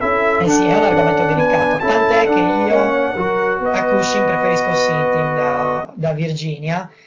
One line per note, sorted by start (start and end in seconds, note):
0.00 0.44 C#4
0.00 0.45 E4
0.00 1.35 A4
0.00 0.45 E5
0.44 0.89 D4
0.44 1.80 D4
0.44 1.38 F#5
0.92 1.35 C#4
1.35 1.80 B3
1.35 1.80 B4
1.35 1.80 G#5
1.80 2.27 C#4
1.80 2.26 E4
1.80 2.46 A4
1.80 2.25 A5
2.25 2.68 D4
2.25 2.71 D4
2.25 3.60 F#5
2.46 2.69 B4
2.68 3.13 A#3
2.68 3.16 C#4
2.68 3.13 C#5
3.13 3.59 F#3
3.13 5.85 F#4
3.13 3.59 A#4
3.59 5.84 B3
3.59 5.85 B4
3.59 5.85 D#5